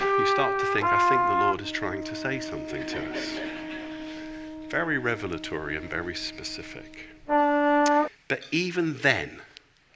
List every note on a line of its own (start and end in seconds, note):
0.00 0.79 G4
0.81 1.56 F4
1.56 7.28 D#4
7.28 8.07 D4